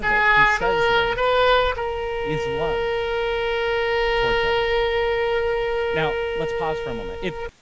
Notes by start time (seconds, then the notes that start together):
0.02 G#4
0.59 A#4
1.16 B4
1.76 A#4